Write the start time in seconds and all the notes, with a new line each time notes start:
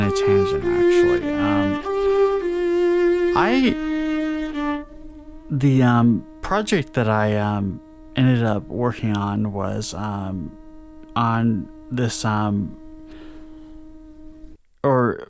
0.01 G4
0.62 F4
1.21 D4
1.83 G4
2.40 F4
3.65 D#4
4.53 D4
4.82 D#4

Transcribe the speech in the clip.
a tangent actually. Um, i the um, project that i um, ended up working on was um, on this um, or